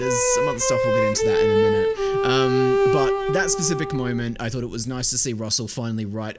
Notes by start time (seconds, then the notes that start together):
0.00 B4
0.59 C5
1.17 A4
1.96 G4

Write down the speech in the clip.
there's some other stuff we'll get into that in a minute. Um, but that specific moment, I thought it was nice to see Russell finally write